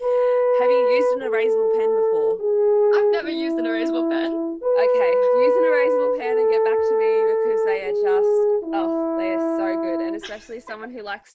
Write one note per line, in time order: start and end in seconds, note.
0.00 1.20 B4
1.21 2.39 A4
2.39 3.19 G#4
3.22 4.61 E4
4.61 6.21 B4
6.21 7.81 A4
7.83 8.61 G#4
8.61 10.21 E4